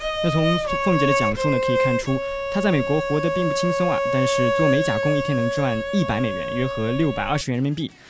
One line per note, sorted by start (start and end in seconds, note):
0.00 0.66 D#5
0.66 1.34 C#5
1.36 2.03 C5
2.05 7.41 C#5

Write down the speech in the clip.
那从凤姐的讲述呢，可以看出她在美国活得并不轻松啊。但是做美甲工一天能赚一百美元，约合六百二十元人民币。